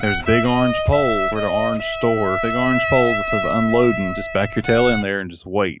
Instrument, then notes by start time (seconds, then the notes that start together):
violin
0.00 F#5
0.25 E5
0.45 D#5
0.91 E5
1.35 D#5
1.79 E5
4.63 F#5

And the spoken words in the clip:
There's big orange poles. We're at an orange store. Big orange poles that says unloading. Just back your tail in there and just wait.